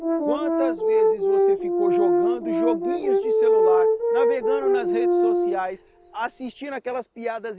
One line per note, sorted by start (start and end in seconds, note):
0.00 0.19 E4
0.19 0.37 D4
0.37 0.77 E4
0.77 1.18 A4
1.18 1.58 G4
1.59 2.39 F4
2.41 2.80 E4
2.80 3.00 F4
3.01 3.22 G4
3.22 3.99 A4
3.99 4.39 A#4
4.41 4.61 A4
4.61 4.81 G4
4.81 5.61 F4